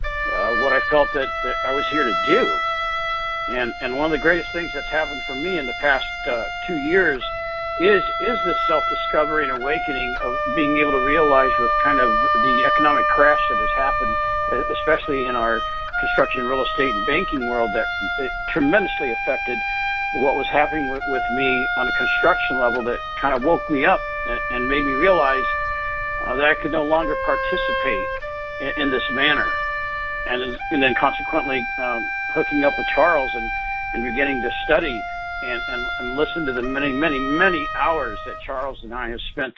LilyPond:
\new Staff \with { instrumentName = "oboe" } { \time 4/4 \tempo 4 = 50 d''4 e''2 f''4~ | f''2 e''2 | f''8 d''2.~ d''8~ | d''8 dis''8. f''16 dis''4 f''4 g''8~ |
g''4. f''4. dis''8 d''8~ | d''2~ d''8 c''4 d''8~ | d''4. g''2~ g''8~ | g''4 f''4. dis''4. | }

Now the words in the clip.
uh, what I felt that, that I was here to do. And and one of the greatest things that's happened for me in the past uh, two years is is this self discovery and awakening of being able to realize with kind of the economic crash that has happened, especially in our construction, real estate, and banking world, that tremendously affected what was happening with, with me on a construction level. That kind of woke me up and, and made me realize uh, that I could no longer participate in, in this manner, and and then consequently um, hooking up with Charles and and beginning to study and, and, and listen to the many, many, many hours that Charles and I have spent